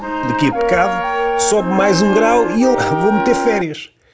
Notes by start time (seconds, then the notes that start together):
0.00 G#3 D#4 C5 A#5
0.51 A#3 A#4 C#5 F5
1.02 G5
1.55 C4 D#4 C5 G#5
2.06 D4 F4
2.58 D#4 G4 A#4 G5
3.10 C#4 F4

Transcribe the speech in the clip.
Daqui a pecado, sobe mais um grau e eu vou meter férias.